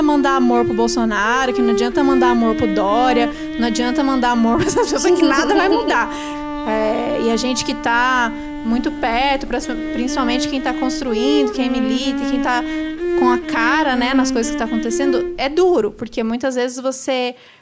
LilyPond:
\new Staff \with { instrumentName = "viola" } { \time 4/4 \tempo 4 = 125 f'2~ f'8 ais'8 g'4 | f'4 dis'4 d'4 dis'4~ | dis'4 d'2.~ | d'1~ |
d'1 | dis'4 d'4 dis'4 gis'4 | c'4 cis'4 dis'4 f'4 | dis'4 c'4 d'8 dis'8 f'4 | }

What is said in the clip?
mandar amor pro Bolsonaro, que não adianta mandar amor pro Dória, não adianta mandar amor para essas pessoas, que nada vai mudar. É, e a gente que está muito perto, principalmente quem está construindo, quem milita, quem está com a cara né, nas coisas que está acontecendo, é duro, porque muitas vezes você